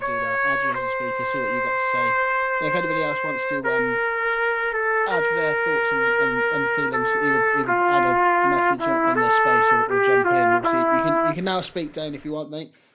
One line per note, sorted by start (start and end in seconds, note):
0.00 0.73 C#5
0.74 3.63 C5
3.63 4.73 A#4
4.73 5.10 A4
5.11 6.92 A#4
6.92 7.65 A4
7.67 8.77 F4
8.79 9.15 E4
9.15 9.88 A4
9.89 10.24 G4
10.24 10.61 F4
10.63 11.36 E4